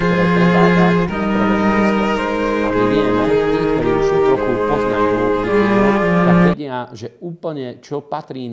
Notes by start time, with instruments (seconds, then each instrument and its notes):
0.00 cello F3 F4, violin G#4, flute C5
1.07 cello G3 D#4, violin A#4, flute D#5
2.17 cello G#3, flute C5
2.73 violin G#4
3.26 cello D#3, flute A#4
3.83 violin G4
4.35 cello G#3, violin G#4, flute C5
5.43 cello G3 F4, flute D5
6.01 cello F3